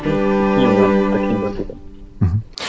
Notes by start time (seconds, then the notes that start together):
0.00 G3 D4 G4 B4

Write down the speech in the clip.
Das sind Beziehungen der Kinder und Jugendlichen. Mhm.